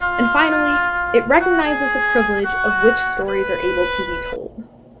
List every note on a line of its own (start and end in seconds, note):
0.00 1.33 F4
1.39 1.63 F#4
1.63 2.42 G#4
2.42 3.24 F#4
3.27 4.36 B4